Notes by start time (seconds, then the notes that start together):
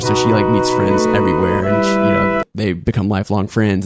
0.00 B2 D#4 F#4 B4
0.80 A3
1.62 G3 E4 B4 E5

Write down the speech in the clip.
So she like meets friends everywhere and she, you know they become lifelong friends.